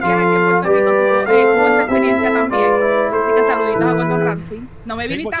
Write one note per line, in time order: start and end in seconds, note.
0.00 0.63 F3
0.00 0.64 F4
0.00 0.64 A4
0.00 0.62 F5
0.63 1.25 G3
0.63 1.27 G4
0.63 1.26 B4
0.63 1.25 D5
1.25 1.53 A3
1.25 1.56 C4
1.25 1.87 A4
1.25 1.87 F5
1.53 1.84 B3
1.53 1.87 D4
1.87 2.50 C4
1.87 2.50 E4
1.87 2.17 G4
1.87 2.49 E5
2.17 2.48 A4
2.50 3.10 G#3
2.50 2.80 F4
2.50 3.11 B4
2.50 3.11 D5
2.80 4.35 E4
3.10 3.72 A3
3.10 4.04 A4
3.10 3.73 C5
3.73 4.37 E3
3.73 4.35 B4
4.05 4.36 G#4